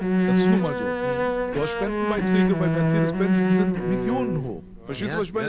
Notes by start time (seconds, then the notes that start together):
0.00 F#3
0.59 B3
1.58 A#3
1.86 G#3
2.20 F#3
2.51 E3
3.13 F#3
3.79 B2